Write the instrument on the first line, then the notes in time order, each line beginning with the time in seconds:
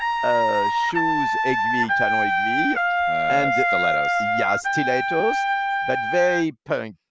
trumpet
0.00 A#5
0.94 A5
1.88 G5
2.75 F5
4.63 G5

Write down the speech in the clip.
uh, shoes aiguille, talon aiguille. Uh, and- stilettos. Yeah, stilettos, but very punk.